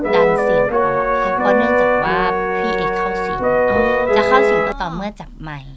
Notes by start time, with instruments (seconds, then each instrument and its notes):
0.00 tuba G#3, trombone B3, horn B4, trumpet E5
0.37 trumpet D5
0.68 tuba A#3, trombone F#4, horn C#5, trumpet C#5
1.36 tuba B3, horn B4, trumpet D5
2.04 tuba F#3, horn A#4, trumpet C#5
3.39 tuba B3, horn B4, trumpet D#5
3.73 tuba A#3
4.06 tuba G#3, trombone G#4, trumpet E5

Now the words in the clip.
ดันเสียงเพราะโอ้โหเพราะเนื่องจากว่าพี่เอกเข้าสิงอ๋อจะเข้าสิงก็ต่อเมื่อจับไม้